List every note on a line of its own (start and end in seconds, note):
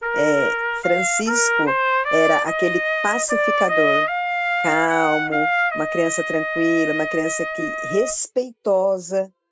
0.01 0.83 A#4
0.83 1.24 F5
1.25 1.66 A#4
1.66 2.04 C5
2.04 2.45 D5
2.45 3.27 D#5
3.28 3.68 D5
3.68 4.07 D#5
4.07 4.89 F5
4.89 5.30 F#5
5.31 5.71 F5
5.71 8.16 D#5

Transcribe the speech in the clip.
É, Francisco era aquele pacificador, calmo, uma criança tranquila, uma criança que respeitosa,